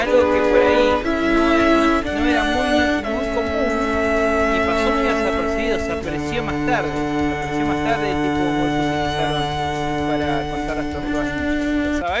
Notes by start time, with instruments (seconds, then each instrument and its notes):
0.00 cello B3, viola D4, violin G#4 B4
1.02 cello C#4, viola E4, violin A4 E5
2.03 cello D4, viola D4, violin F#5
3.03 cello A3, viola C#4, violin E5
6.01 cello D3, viola D4, violin F#5
11.06 cello D4